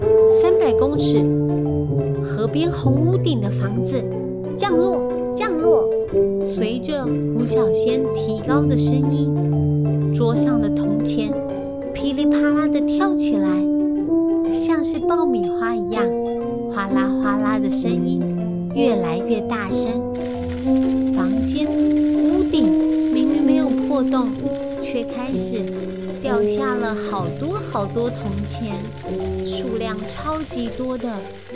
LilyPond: \new Staff \with { instrumentName = "tuba" } { \time 4/4 \tempo 4 = 64 a4 d4 cis4 b,4 | fis4 b4 a8 g8 fis8 d8 | a4 d2 d'4 | cis'4 d'2 e'4 |
f'4 ais4 c'4 f4 | ais4 b4 c'4 d'4 | dis'4 c'4 cis'4 fis4 | gis4 cis2 fis4 | }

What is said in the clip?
三百公尺。河边红屋顶的房子降落，降落。随着胡小仙提高的声音，桌上的铜钱噼里啪啦地跳起来，像是爆米花一样，哗啦哗啦的声音越来越大声。房间屋顶明明没有破洞，却开始掉下了好多好多铜钱。数量超级多的，